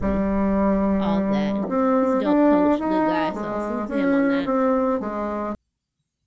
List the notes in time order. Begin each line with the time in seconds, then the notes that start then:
0.01 G3
1.68 C4
2.23 D4
2.79 D#4
3.33 G#3
3.87 C#4
4.45 C4
5.00 G#3